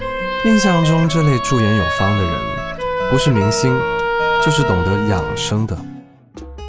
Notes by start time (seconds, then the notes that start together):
0.00 C5
1.07 C#5
2.78 B4
3.33 A#4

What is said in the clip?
印象中这类驻颜有方的人，不是明星，就是懂得养生的。